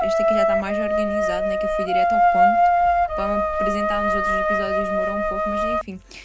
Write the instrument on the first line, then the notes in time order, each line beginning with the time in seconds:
flute
0.00 E5
0.65 D#5
1.86 F5
3.08 D#5